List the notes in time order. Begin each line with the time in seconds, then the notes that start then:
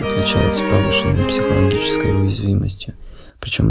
0.00 G3 A#3 A#4 D#5
0.56 D#4 C#5
0.90 A#3
1.14 G#3 C4 G#4 C5
1.43 C#4
1.69 D#3 D#4 A#4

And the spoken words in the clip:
отличается повышенной психологической уязвимостью, причем